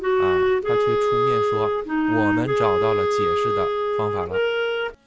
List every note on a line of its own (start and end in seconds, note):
0.00 0.61 F#4
0.62 1.84 G#4
1.85 2.44 D#4
2.44 4.28 G#4
4.29 4.90 A#4